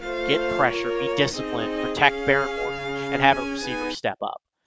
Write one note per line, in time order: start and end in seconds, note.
0.00 0.69 A3
0.00 1.31 F4
0.00 0.67 C5
0.00 0.66 F5
0.66 1.32 A#3
0.66 1.33 A#4
0.66 1.32 C#5
1.31 1.98 C4
1.31 1.97 D#4
1.31 3.95 G#4
1.31 1.97 D#5
1.97 3.62 C#4
1.97 2.65 C#4
1.97 3.28 F5
2.65 3.30 C#3
3.28 3.61 C#4
3.28 3.94 G#5
3.61 3.94 B3
3.61 3.95 D#4